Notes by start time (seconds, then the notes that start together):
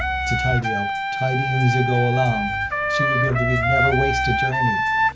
0.00 F#5
0.63 G5
2.70 D5
3.34 E5
3.62 F5
3.91 G5
4.52 A5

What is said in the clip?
to tidy up, tidying as you go along. She would be able to never waste a journey.